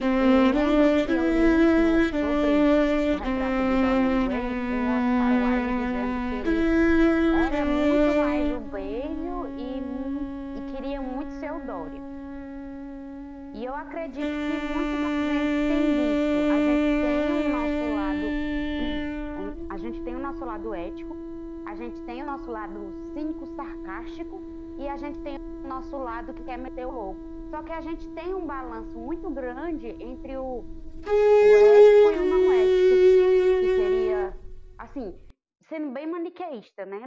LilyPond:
\new Staff \with { instrumentName = "viola" } { \time 4/4 \tempo 4 = 56 c'8 d'8 e'4 d'4 c'4 | b2 e'4 d'4 | cis'1~ | cis'4~ cis'16 d'2~ d'8.~ |
d'2~ d'16 e'4.~ e'16~ | e'1~ | e'1~ | e'4 gis'4 fis'2 | }